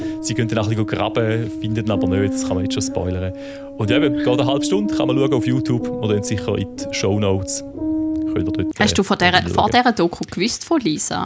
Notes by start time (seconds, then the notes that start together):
0.00 D#4
1.92 C4
2.87 C#4
3.85 D4
4.80 D#4
5.79 B3
6.77 C#4
7.76 D#4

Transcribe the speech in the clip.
sie können dann auch ein bisschen graben, finden aber nicht. Das kann man jetzt schon spoilern. Und ja, geht eine halbe Stunde, kann man schauen auf YouTube. Tun sicher in die Show Notes könnt ihr dort, hast du von der, vor dieser Doku gewusst von Lisa?